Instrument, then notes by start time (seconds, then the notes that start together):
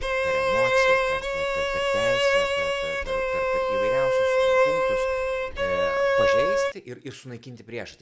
violin
0.01 C5
1.21 C#5
3.05 C5
5.56 C#5